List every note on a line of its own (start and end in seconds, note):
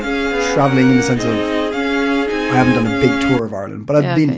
0.00 1.14 C#4
0.00 0.30 C#4
0.00 0.61 G#4
0.00 0.56 F5
0.30 0.59 B3
0.60 1.17 A#3
0.60 1.16 A#4
0.60 1.16 F#5
1.14 1.73 C4
1.14 1.70 D#4
1.14 3.39 G#4
1.14 1.71 D#5
1.71 2.29 C#4
1.71 2.26 C#4
1.71 2.27 F5
2.26 2.85 C4
2.26 2.82 D#4
2.26 2.85 G#5
2.85 3.39 C#4
2.85 3.39 F5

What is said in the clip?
traveling in the sense of I haven't done a big tour of Ireland, but I've Yeah, been okay.